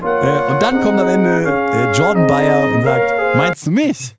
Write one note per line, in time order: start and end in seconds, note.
0.00 0.70 A#3
0.00 0.72 F4
0.00 0.71 C#5
0.00 1.44 F#5
0.70 1.41 C4
0.70 1.41 D#4
0.70 2.86 G#4
1.41 2.12 C#4
1.41 2.13 C#4
1.41 2.15 F5
2.12 2.83 C4
2.12 2.83 D#4
2.12 2.85 D#5
2.83 3.53 A#3
2.83 3.17 A#4
2.83 3.19 C#5
2.83 3.53 F5
3.17 3.53 G#4
3.17 3.53 C5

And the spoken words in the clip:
Äh, und dann kommt am Ende äh, Jordan Bayer und sagt, meinst du mich?